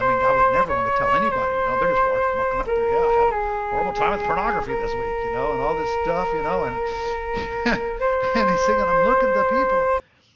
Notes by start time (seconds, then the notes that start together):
0.00 C5
0.68 C#5
1.31 C5
2.66 A#4
3.31 G#4
4.67 A#4
8.00 C5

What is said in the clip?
I mean, I would never want to tell anybody. You know, they're just walking up there. Yeah, I had a horrible time with pornography this week. You know, and all this stuff. You know, and and he's singing. I'm looking at the people,